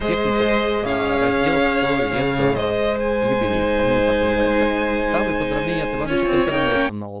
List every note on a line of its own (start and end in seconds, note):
0.00 0.84 G#3
0.00 3.40 G#4
0.00 0.85 C5
0.00 0.86 D#5
0.84 2.12 C#4
0.84 2.56 C#5
0.84 2.55 F5
2.12 2.55 C#3
2.55 6.05 G#3
2.55 6.07 C5
2.55 2.97 D#5
2.99 6.50 G#5
3.40 6.06 D#4
6.05 6.26 C#4
6.05 6.48 F4
6.05 6.89 C#5
6.26 6.47 C4
6.48 6.89 A#3
6.48 6.70 D#4
6.48 6.89 G5
6.72 6.89 C#4